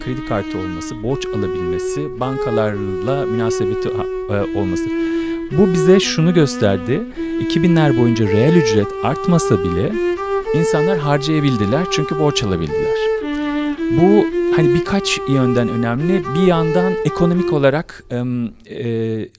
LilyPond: \new Staff \with { instrumentName = "viola" } { \time 4/4 \tempo 4 = 109 dis'2 fis'2 | gis'4 fis'2. | e'2 fis'4 b4~ | b4 e'2 a'4 |
g'2 f'8 g'8 a'4 | g'2. a'4 | d'4 e'4 f'4 g'4~ | g'4 f'8 g'8 a'4 g'8 f'8 | }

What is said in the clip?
kredi kartı olması, borç alabilmesi, bankalarla münasebeti e, olması. Bu bize şunu gösterdi. 2000'ler boyunca reel ücret artmasa bile insanlar harcayabildiler çünkü borç alabildiler. Bu hani birkaç yönden önemli. Bir yandan ekonomik olarak e,